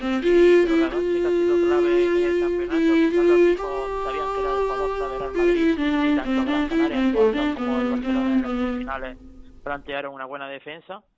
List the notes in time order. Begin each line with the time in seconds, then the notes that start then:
0.00 C4
0.22 F4
0.66 E4
0.92 F4
2.70 E4
3.11 F4
3.57 G4
5.34 F4
5.57 E4
5.76 D4
6.24 C4
6.46 D4
6.70 E4
6.91 C4
7.14 A3
7.33 D4
7.57 B3
8.03 C4
8.43 B3